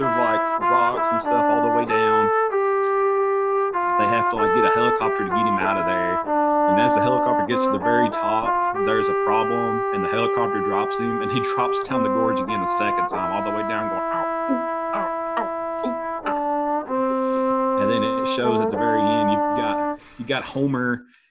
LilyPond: \new Staff \with { instrumentName = "trombone" } { \time 4/4 \tempo 4 = 96 e'4 f'8 e'8 d'4 a'4 | g'2 f'4 a'4 | g'8 f'8 e'4 d'2 | c'8 d'8 e'8 f'8 g'2~ |
g'2. c'4 | f'4 e'2.~ | e'2 d'4 c'4~ | c'4. a8 d'2 | }